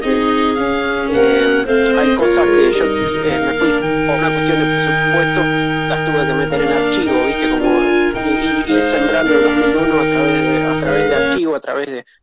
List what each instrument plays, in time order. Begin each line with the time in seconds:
0.00 tuba C4, viola D#4, clarinet G#4, oboe D#5
0.54 viola C#4, tuba C#4, oboe F5
1.12 tuba A#3, clarinet A#4, oboe F#5
1.64 tuba A3, viola C4, clarinet C5, oboe F5
1.93 oboe D#5
2.17 tuba A#3, viola F4, clarinet A#4, oboe C#5
2.45 tuba G#3
2.71 tuba G3, viola D#4, oboe D#5
3.01 tuba D#3
3.27 tuba A#3, oboe F5
3.58 viola D4
3.80 tuba D#3, viola D#4, oboe G5
6.49 tuba A#3, viola D4, oboe F5
7.05 tuba D#4, viola D#4, oboe G5
7.58 tuba D4, viola F4, oboe G#5
8.14 viola D#4, tuba D#4, oboe G5
8.67 tuba G#3, clarinet C5, oboe F5
9.23 tuba A#3, viola D4, clarinet A#4
9.75 tuba D#3, viola D#4, oboe G5
10.83 tuba G#3, clarinet B4, oboe F5
11.10 tuba A#3, viola C#4, clarinet C#5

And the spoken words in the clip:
que, eh, hay cosas que yo eh, me fui por una cuestión de presupuesto, las tuve que meter en archivo, viste, como ir, ir sembrando en el 2001 a través de, a través de archivo, a través de